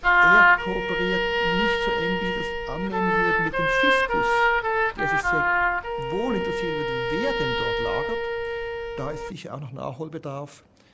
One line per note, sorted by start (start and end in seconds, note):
0.03 0.57 F4
0.57 2.90 A#4
2.92 3.50 A4
3.52 4.09 C5
4.09 4.62 A#4
4.62 4.91 A4
4.97 5.23 G4
5.23 5.81 F4
5.83 9.32 A#4